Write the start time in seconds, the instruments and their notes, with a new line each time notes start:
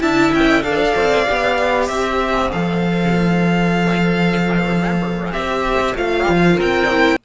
0.00 cello D4, viola E4, violin E5 A5
0.32 cello C#4, violin G5
0.62 cello D4, viola A4, violin D5 F5
0.96 cello C4
1.26 cello B3, viola G4
1.88 cello C4, violin C5 E5
2.51 cello F3, viola A4, violin F5
5.32 cello C4, viola G4, violin E5
5.94 cello A3, viola F4, violin F5
6.28 cello F3
6.57 cello C4, violin A#4 G5
6.90 viola E4